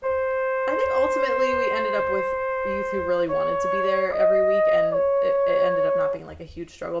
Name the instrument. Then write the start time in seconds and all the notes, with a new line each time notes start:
horn
0.02 C5
3.28 C#5
4.11 D#5
4.92 C#5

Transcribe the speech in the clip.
I think ultimately we ended up with youth who really wanted to be there every week, and it, it ended up not being like a huge struggle.